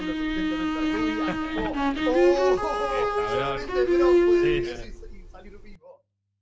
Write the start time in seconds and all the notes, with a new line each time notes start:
0.00 D#4
1.73 C#4
1.96 D#4
2.14 F4
2.38 F#4
2.57 G#4
3.68 F#4
3.86 F4